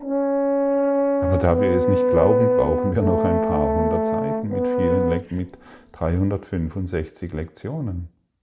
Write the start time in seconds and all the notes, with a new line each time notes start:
0.00 C#4
1.48 B3
2.97 A3
4.49 B3